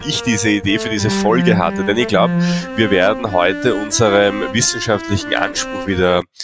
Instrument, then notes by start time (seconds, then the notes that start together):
cello
0.00 A#3
0.66 A3
0.98 G3
1.29 F3
1.63 G3
1.95 A3
2.12 F3
2.61 C4
3.28 D4
3.90 E4
4.24 C4
4.58 F4
4.90 E4
5.20 D4
5.56 C4
5.88 A#3